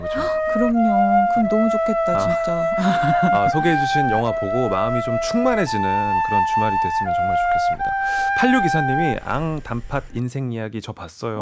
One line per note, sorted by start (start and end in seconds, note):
0.00 0.71 D#5
0.72 1.42 F5
1.42 2.82 E5
2.82 3.51 F5
3.51 4.22 G5
4.24 5.64 E5
5.64 7.05 A5
7.05 7.75 F5
7.77 9.19 G5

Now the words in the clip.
그죠? 그럼요. 그럼 너무 좋겠다, 아. 진짜. 아, 소개해주신 영화 보고 마음이 좀 충만해지는 그런 주말이 됐으면 정말 좋겠습니다. 86기사님이 앙 단팥 인생 이야기 저 봤어요.